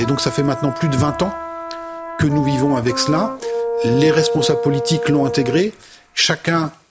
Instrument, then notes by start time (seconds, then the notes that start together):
trombone
0.00 E4
2.27 D4
2.84 C4
3.39 A#3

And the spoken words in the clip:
Et donc ça fait maintenant plus de 20 ans que nous vivons avec cela. Les responsables politiques l'ont intégré. Chacun